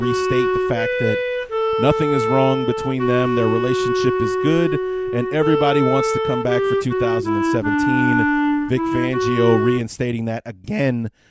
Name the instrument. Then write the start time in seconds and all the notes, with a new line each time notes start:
clarinet
0.00 F#4
0.73 B4
1.49 A4
2.96 F#4
5.37 A4
6.46 G4
6.87 F#4
7.22 E4
7.60 D4
8.73 E4
9.09 F#4